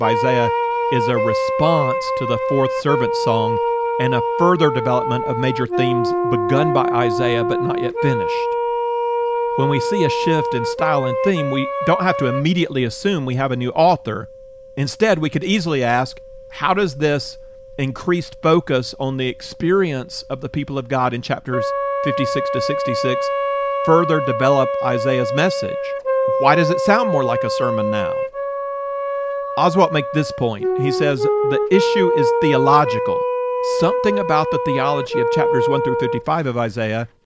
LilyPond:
\new Staff \with { instrumentName = "saxophone" } { \time 4/4 \tempo 4 = 53 ais'4 c''4. ais'4. | a'4 f'2 ais'4~ | ais'4. c''8 cis''4 c''4~ | c''1~ |
c''2. cis''4~ | cis''2. c''4~ | c''4 cis''2 fis'8 gis'8 | ais'4 b'2 ais'4 | }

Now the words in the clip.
Isaiah is a response to the fourth servant song and a further development of major themes begun by Isaiah but not yet finished when we see a shift in style and theme, we don't have to immediately assume we have a new author. Instead, we could easily ask how does this increased focus on the experience of the people of God in chapters 56 to 66 further develop Isaiah's message? Why does it sound more like a sermon now? Oswalt makes this point. He says the issue is theological. Something about the theology of chapters 1 through 55 of Isaiah